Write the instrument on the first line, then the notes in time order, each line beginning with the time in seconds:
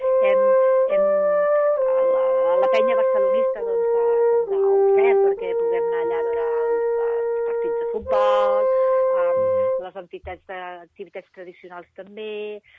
horn
0.00 C5
0.89 D5
1.77 C5
3.58 A#4
4.46 G4
5.37 A#4
8.05 C5